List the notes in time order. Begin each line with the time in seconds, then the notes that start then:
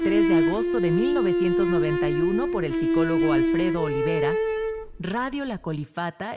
0.00 E4
0.55 F4
2.69 E4
3.76 A4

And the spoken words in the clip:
3 de agosto de 1991 por el psicólogo Alfredo Olivera, Radio La Colifata